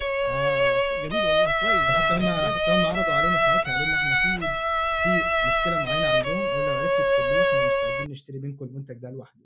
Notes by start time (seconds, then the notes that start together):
0.00 C#5
1.10 D#5
1.46 E5
2.20 D#5
2.94 E5
3.65 F#5
4.40 E5
5.86 D#5
6.23 C#5